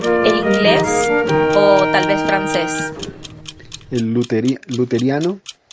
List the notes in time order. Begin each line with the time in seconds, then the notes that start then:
0.00 A#3 F4 D5
0.20 G#3
0.42 G3 A#4 D#5
0.62 F3 D#4 G4
0.74 D#3
0.83 A#3 G#4 F5
1.04 D4 A#4
1.25 D#3 D#4 G5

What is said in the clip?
el inglés o tal vez francés. El luteri- luteriano.